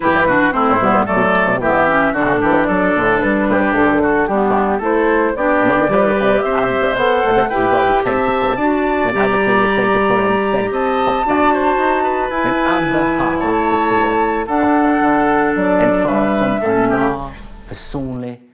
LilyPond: <<
  \new Staff \with { instrumentName = "flute" } { \time 4/4 \tempo 4 = 112 b'4 c''4 d''4 e''4 | a'4 d''4 b'4 a'4 | g'4 c''4 d''2 | e''4 fis''4 g''4 a''4~ |
a''4 ais''2. | a''2. gis''4~ | gis''4 a''2 fis''4~ | fis''4 d''4 e''2 | }
  \new Staff \with { instrumentName = "oboe" } { \time 4/4 g'8 fis'8 e'4 a'4 g'4 | fis'8 g'8 a'4. g'4 fis'8 | d'4 a'4 g'4 b'4 | c''2 b'4 e''4 |
d''1 | dis''4 d''8 c''4 b'4.~ | b'4 cis''2 a'4~ | a'2 b'4 a'8 g'8 | }
  \new Staff \with { instrumentName = "clarinet" } { \time 4/4 e'8 d'8 c'8 b8 a4 b8 cis'8 | d'1 | b4 e'4 d'4 g'4~ | g'4 a'4 g'2 |
fis'4 g'2.~ | g'4 fis'2 e'4~ | e'2. d'4~ | d'2. cis'4 | }
  \new Staff \with { instrumentName = "bassoon" } { \time 4/4 e4 a8 g8 fis4 e4 | d8 e8 fis8 d8 g4 d4 | g4 a4 b4 g4 | c'4 b8 a8 e'4 c'4 |
d'4 g2. | c'4 d'4 dis'4 e'4 | e4 a2 d'4 | d4 fis4 g4 a4 | }
>>